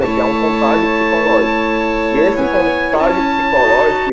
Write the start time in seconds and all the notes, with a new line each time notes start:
0.00 A3 E4 C#5 A5
2.35 B3 G#5
2.95 C#4 A5
3.54 D#4 F#4